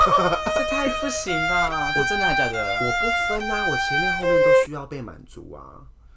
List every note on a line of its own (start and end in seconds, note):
0.00 1.25 D#5
1.27 1.69 F5
1.71 2.53 G5
2.53 3.38 F5
3.40 4.22 G5
4.22 4.64 C5